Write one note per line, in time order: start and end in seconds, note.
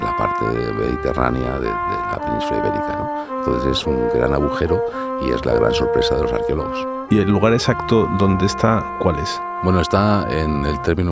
0.00 0.54 F4
0.54 1.63 G4
1.63 2.18 F4
2.18 3.27 D4
3.27 3.82 C4
3.83 4.37 A#3
4.37 4.64 C4
4.66 4.90 A#3
4.90 5.45 C4
5.49 6.56 A#3
6.56 7.08 C4
7.08 7.62 G4
7.63 10.90 F4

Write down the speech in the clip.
la parte mediterránea de, de, la península ibérica. ¿no? Entonces es un gran agujero y es la gran sorpresa de los arqueólogos. ¿Y el lugar exacto donde está, cuál es? Bueno, está en el término